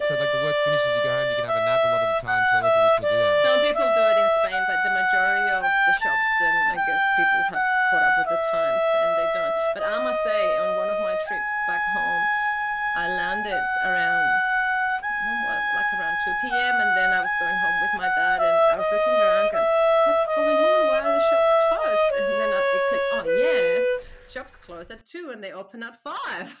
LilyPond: \new Staff \with { instrumentName = "clarinet" } { \time 4/4 \tempo 4 = 80 d''2 e''4 fis''8 e''8 | d''4 e''4 fis''4. g''8 | a''4 g''4 fis''4 e''4~ | e''4 dis''2 gis''4~ |
gis''2 fis''2 | gis''2 fis''4 gis''4 | fis''8 e''8 dis''4 e''4 dis''4 | e''4 dis''8 cis''4. b'4 | }